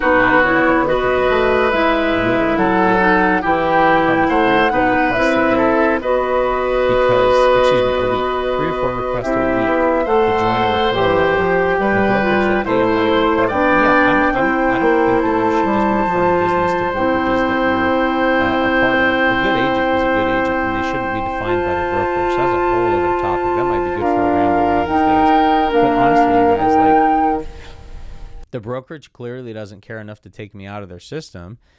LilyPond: <<
  \new Staff \with { instrumentName = "flute" } { \time 4/4 \tempo 4 = 70 b'8 cis''8 dis''4 e''4 fis''4 | g''4 fis''4 e''4 dis''4~ | dis''2~ dis''8. e''4 fis''16~ | fis''8. g''2 c''4 g''16~ |
g''4.~ g''16 a''2 g''16~ | g''1~ | g''4 a''2. | f''4 g''4 f''4 g''4 | }
  \new Staff \with { instrumentName = "oboe" } { \time 4/4 fis'4 b'2 a'4 | g'4 c''8 b'4 a'8 b'4~ | b'2~ b'8. g'4 c''16~ | c''4.~ c''16 b'4 c''4 d''16~ |
d''8. c''2.~ c''16~ | c''1~ | c''1 | ais'1 | }
  \new Staff \with { instrumentName = "clarinet" } { \time 4/4 dis'8 e'8 fis'4 e'4. dis'8 | e'4. dis'8 e'4 fis'4~ | fis'2~ fis'8. e'4 a'16~ | a'8. g'4. f'8 e'4 d'16~ |
d'8. e'2 f'4 e'16~ | e'1~ | e'4 f'2.~ | f'4 dis'4 d'4 dis'4 | }
  \new Staff \with { instrumentName = "bassoon" } { \time 4/4 b4. a8 gis4 fis4 | e4 a8 b8 c'4 b4~ | b2~ b8. c'8 b8 a16~ | a8. e8 f8 g4 a4 b16~ |
b8. c'8 ais8 a8 g8 f4 c'16~ | c'1~ | c'4 f'2. | d'4 dis'4 ais4 dis4 | }
>>